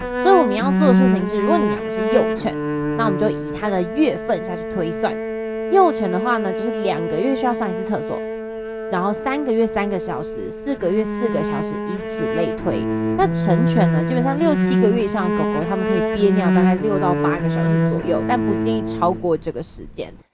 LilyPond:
\new Staff \with { instrumentName = "cello" } { \time 4/4 \tempo 4 = 100 b4 fis4 gis4 a4 | d2 a2~ | a1~ | a1~ |
a2 gis2 | a4 a,4 e2 | fis4 gis4 a4 fis4 | d4 e4 a,2 | }